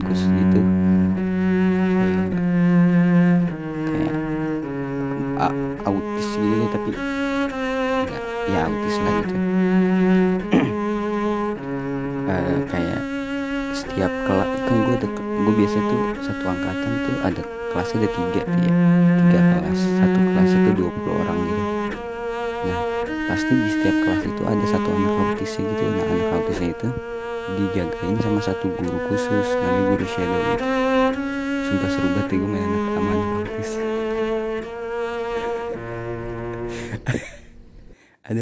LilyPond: \new Staff \with { instrumentName = "cello" } { \time 4/4 \tempo 4 = 52 fis,4 fis4 f4 dis4 | cis4 gis4 cis'8 c'8 ais8 gis8 | fis4 gis4 cis4 cis'4 | c'4 gis4 cis'4 ais4 |
f4 fis4 gis4 ais4 | dis'4 gis4 a4 ais4~ | ais4 b4 ais8 c'8 cis'4 | gis4 a4 ais4 ais,4 | }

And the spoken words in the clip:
khusus gitu. Uh, kayak uh, autis gitu deh tapi nggak ya autis lah gitu. Uh, kayak setiap kelas kan gue ada gue biasa tuh satu angkatan tuh ada kelasnya ada tiga tuh ya. Tiga kelas satu kelas itu 20 orang gitu. Nah pasti di setiap kelas itu ada satu anak autisnya gitu. Nah anak autisnya itu dijagain sama satu guru khusus namanya guru shadow gitu. Sumpah seru banget ya gue main anak sama anak autis. Ada